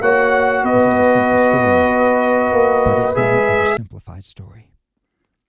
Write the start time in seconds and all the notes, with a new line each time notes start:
0.00 A#3 F#4 C#5 F#5
0.63 B3 B4 D#5
2.52 A#3
3.14 G#3 G#4 E5